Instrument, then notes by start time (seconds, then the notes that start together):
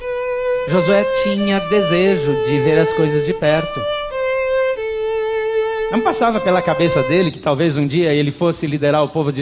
violin
0.00 B4
0.68 C5
1.37 D5
2.04 A4
3.42 D5
4.10 C5
4.76 A4
6.32 C5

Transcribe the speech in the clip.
Josué tinha desejo de ver as coisas de perto. Não passava pela cabeça dele que talvez um dia ele fosse liderar o povo de